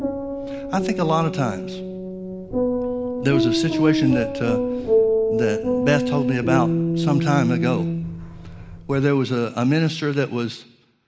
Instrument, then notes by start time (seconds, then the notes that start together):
tuba
0.00 C#4
0.76 F#3
2.53 B3
3.29 E4
3.70 D#4
4.09 C#4
4.45 B3
4.86 A3
5.63 B3
6.44 E3